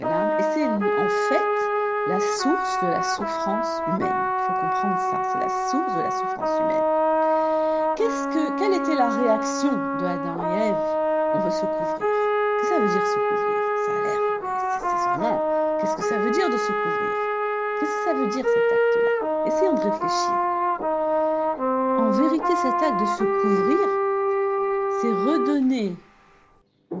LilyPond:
\new Staff \with { instrumentName = "trombone" } { \time 4/4 \tempo 4 = 75 dis'4 gis'2 fis'4 | e'4 fis'2. | dis'2 cis'2~ | cis'4 dis'2 gis'4~ |
gis'2 fis'8 f'8 dis'4 | gis'2. ais'4 | dis'4 f'4 dis'4 c'4 | f'4 g'2. | }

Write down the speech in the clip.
et l'âme. Et c'est en fait la source de la souffrance humaine. Il faut comprendre ça. C'est la source de la souffrance humaine que, quelle était la réaction de Adam et Ève? On veut se couvrir. Qu'est-ce que ça veut dire se couvrir? Ça a l'air, mais c'est vraiment. Qu'est-ce que ça veut dire de se couvrir? Qu'est-ce que ça veut dire cet acte-là? Essayons de réfléchir. En vérité, cet acte de se couvrir, c'est redonner au